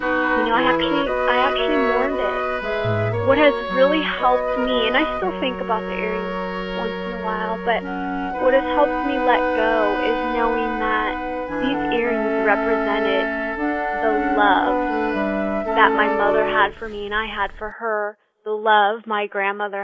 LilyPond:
<<
  \new Staff \with { instrumentName = "flute" } { \time 4/4 \tempo 4 = 115 b'4. cis''8 dis''4 e''4 | dis''4 e''4 cis''2 | dis''2 cis''2~ | cis''2. fis''4~ |
fis''1~ | fis''2 gis''8 fis''8 e''4~ | e''2 fis''2~ | fis''4 e''4. d''4. | }
  \new Staff \with { instrumentName = "oboe" } { \time 4/4 fis'4 gis'8 ais'8 b'4 cis''4 | b'2 cis''2~ | cis''8 b'16 ais'16 b'4 ais'2~ | ais'1 |
b'1~ | b'2~ b'8 a'4.~ | a'1 | b'2 a'2 | }
  \new Staff \with { instrumentName = "clarinet" } { \time 4/4 dis'4 e'4 fis'2~ | fis'4 gis'4 fis'2~ | fis'1~ | fis'2. cis'4 |
dis'1~ | dis'2 d'4 cis'4~ | cis'2 d'2~ | d'2 cis'4 fis'4 | }
  \new Staff \with { instrumentName = "bassoon" } { \time 4/4 b4 e4 b4 ais4 | b4 gis4 ais4 fis4 | b4 b,4 fis2~ | fis1 |
b1~ | b2 e4 a4~ | a2 d'4 cis'4 | b8 a8 g4 a4 d4 | }
>>